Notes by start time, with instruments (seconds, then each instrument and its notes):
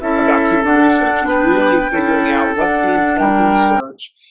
0.00 bassoon C#4, clarinet E4, oboe A4, flute E5
0.63 bassoon D4, clarinet D4, flute F#5
1.25 bassoon B3, oboe B4, flute G5
1.91 bassoon C#4, clarinet E4, oboe A4
2.56 bassoon D4, clarinet D4, flute F#5
3.18 bassoon G3, oboe A#4, flute G5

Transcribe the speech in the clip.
about keyword research is really figuring out what's the intent of the search